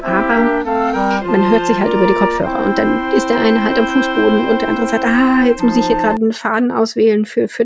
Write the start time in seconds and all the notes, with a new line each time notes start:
0.00 C4 E4 G4 E5
0.34 A#3 D4
0.64 A3 C4 A4 F5
0.92 G3 A#4 G5
1.20 F3 F4 C5
1.26 A5
1.80 A#3 D5 A#5
2.41 C4 E4 C5 G5
5.55 F3 D#4 A5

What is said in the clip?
Aber man hört sich halt über die Kopfhörer und dann ist der eine halt am Fußboden und der andere sagt, ah, jetzt muss ich hier gerade einen Faden auswählen für, für